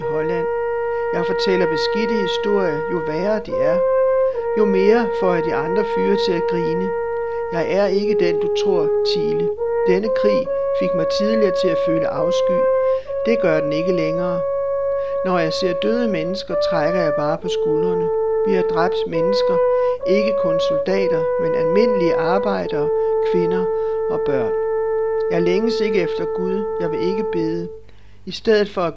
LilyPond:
\new Staff \with { instrumentName = "horn" } { \time 4/4 \tempo 4 = 69 ais'1 | c''4 ais'2.~ | ais'4 gis'2 ais'8 c''8 | cis''2 c''4 cis''4~ |
cis''2. d''4 | a'2 b'4 cis''4 | b'2 a'2~ | a'1 | }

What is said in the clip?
Holland. Jeg fortæller beskidte historier, jo værre de er. Jo mere får jeg de andre fyre til at grine. Jeg er ikke den, du tror, Tile. Denne krig fik mig tidligere til at føle afsky. Det gør den ikke længere. Når jeg ser døde mennesker, trækker jeg bare på skuldrene. Vi har dræbt mennesker, ikke kun soldater, men almindelige arbejdere, kvinder og børn. Jeg længes ikke efter Gud, jeg vil ikke bede. I stedet for at